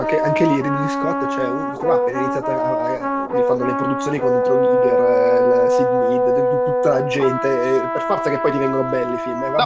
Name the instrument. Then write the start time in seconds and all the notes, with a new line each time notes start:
trombone
0.00 D#4
0.59 C#4
1.81 B3
2.11 C#4
2.41 D#4
2.99 C#4
3.31 B3
3.58 C#4
4.19 B3
7.21 E4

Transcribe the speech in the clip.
anche, anche lì Ridley Scott, cioè, questo qua appena iniziato, a, a, gli fanno le produzioni contro Giger, eh, Sid Mead, tutta la gente, eh, per forza che poi ti vengono belli i film. Eh, no,